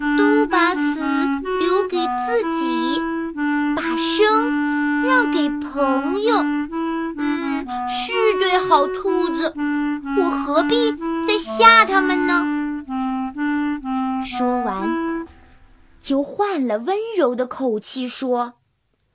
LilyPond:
\new Staff \with { instrumentName = "clarinet" } { \time 4/4 \tempo 4 = 126 d'4 e'8 d'8 cis'4 fis'4 | b4 e'2 d'4 | e'4 d'2. | cis'4 d'4 e'4 d'8 cis'8 |
b4 fis'2 e'4 | d'4 cis'4 d'4 e'4 | a4 d'2 c'4 | d'4 c'4 b4 e'4 | }